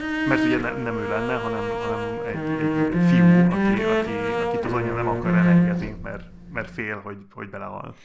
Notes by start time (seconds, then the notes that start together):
0.00 D#4
0.60 A#3
2.34 D#3
2.93 F3
3.52 G3
3.77 A3
4.04 A#3
4.67 A#2
5.23 F3